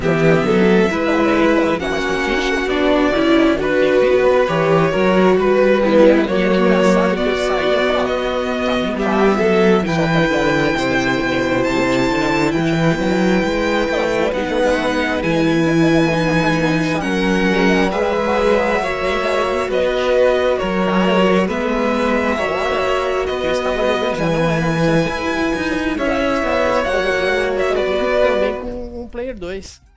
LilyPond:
<<
  \new Staff \with { instrumentName = "violin" } { \time 4/4 \tempo 4 = 67 e''2 fis''4 d''4 | b'4 cis''4 b'4 cis''4 | d''4 dis''4 e''4 g''4~ | g''4 a''4 g''2 |
fis''4 gis''2 fis''4 | e''2 dis''4 cis''4 | e''2 dis''4 gis''4~ | gis''4 e''4 fis''8. e''16 d''4 | }
  \new Staff \with { instrumentName = "violin" } { \time 4/4 g'8 a'8 b'4 fis'2 | b'4. ais'8 b'8 b8 fis'4~ | fis'2 g'8 a'8 b'4 | c''2 b'2~ |
b'2. ais'4 | b'4 cis''4 b'4 ais'4 | b'4 cis''4 b'2~ | b'4 cis''2 b'4 | }
  \new Staff \with { instrumentName = "viola" } { \time 4/4 b4 e'4 cis'4 d'8 e'8 | fis'4 g'8 fis'4 e'8 ais4 | b2. e'4~ | e'1 |
dis'4 e'4 dis'4 cis'4 | gis'4 fis'2. | b4 fis'2 e'4~ | e'2 fis'2 | }
  \new Staff \with { instrumentName = "cello" } { \time 4/4 e8 fis8 gis4 ais4 b8 cis'8 | d'8 b8 e8 fis8 g4 fis4 | b2 g8 fis8 e8 d8 | c8 b,8 c8 d8 e8 fis8 gis8 a8 |
b4 e2 fis4 | gis4 ais4 b4 fis4 | gis4 ais4 b4 e4 | e'8 dis'8 cis'8 b8 ais4 b4 | }
>>